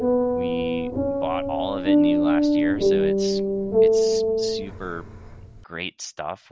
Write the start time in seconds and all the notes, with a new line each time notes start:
0.00 B3
0.95 C#4
1.84 D4
2.79 G3
3.71 A3